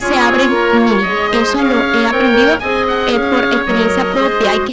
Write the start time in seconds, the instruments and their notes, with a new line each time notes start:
0.00 bassoon C#4, clarinet F4, oboe G#4 C#5
0.27 bassoon C4
0.49 bassoon A#3, oboe A#4
0.82 oboe C#5
1.02 bassoon G#3, clarinet G#4, oboe D#5
1.30 oboe C5
1.57 bassoon C#4, oboe C#5 F5
2.10 bassoon C4, clarinet A#4, oboe G5
2.32 bassoon A#3
2.59 bassoon C4, clarinet G#4, oboe D#5 G#5
2.87 oboe F#5
3.11 bassoon C#4, oboe C#5 F5
3.66 bassoon F#3, clarinet A#4, oboe D#5
4.15 bassoon G#3, clarinet G#4, oboe C5
4.41 clarinet F#4